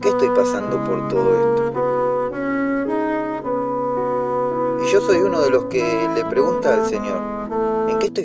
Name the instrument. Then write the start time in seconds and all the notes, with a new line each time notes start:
bassoon
0.01 B3
0.58 G#3
1.14 A#3
1.73 B3
2.31 C#4
2.87 D#4
3.43 B3
5.78 E4
6.33 B3
6.62 A3
6.92 G#3
7.48 A3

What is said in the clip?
qué estoy pasando por todo esto? Y yo soy uno de los que le pregunta al Señor, ¿en qué estoy